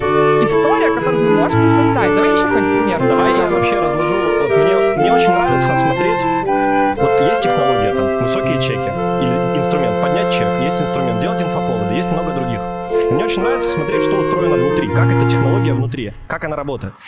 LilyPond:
<<
  \new Staff \with { instrumentName = "flute" } { \time 4/4 \tempo 4 = 121 d''4 cis''4 b'4 a'4 | d''4 ais'4 c''4 d''4~ | d''4 e''4 f''4 g''4 | a''4 g''4 f''2 |
e''4. f''2~ f''8~ | f''1~ | f''2. dis''8 cis''8 | c''2 ais'2 | }
  \new Staff \with { instrumentName = "violin" } { \time 4/4 a'2 gis'4 e'4 | a'4 g'4 f'2 | ais'2 a'8. ais'16 c''4~ | c''4 b'4 c''4 d''4 |
c''1~ | c''1~ | c''2. ais'4~ | ais'4 a'4 f'2 | }
  \new Staff \with { instrumentName = "clarinet" } { \time 4/4 fis'4 e'4. d'8 cis'4 | d'2 c'4 ais4 | f'4 g'4 c'8 f'4 e'8 | f'8 e'8 d'4 a'4 g'4~ |
g'2 a'2~ | a'1~ | a'2 f'2 | fis'4 f'8 dis'8 cis'2 | }
  \new Staff \with { instrumentName = "tuba" } { \time 4/4 d4 a4 e4 a,4 | fis4 g4 a4 ais4~ | ais8 a8 g4 f4 c4 | f4 g4 a4 b4 |
c'4 c4 f2~ | f1~ | f2 a4 ais4 | dis4 f4 ais,2 | }
>>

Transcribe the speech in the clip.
история, которую вы можете создать. Давай еще какой-нибудь пример. Давай я приведем. вообще разложу. Вот мне, мне очень нравится смотреть. Вот есть технология там, высокие чеки или инструмент, поднять чек, есть инструмент, делать инфоповоды, есть много других. И мне очень нравится смотреть, что устроено внутри, как эта технология внутри, как она работает.